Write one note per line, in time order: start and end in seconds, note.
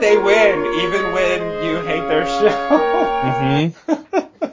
0.00 0.90 A#3
0.00 0.49 A#4
0.00 0.90 C#5
0.06 0.91 F4
0.49 1.38 C#5
0.90 1.80 G#3
0.90 2.70 G#4
0.90 1.80 D#5
1.39 1.83 C5
1.82 2.71 C#4
1.82 3.60 C#5
1.82 2.73 F5
2.73 3.60 A#3
2.73 3.60 A#4
2.73 3.60 G5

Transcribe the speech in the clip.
they win even when you hate their show. hmm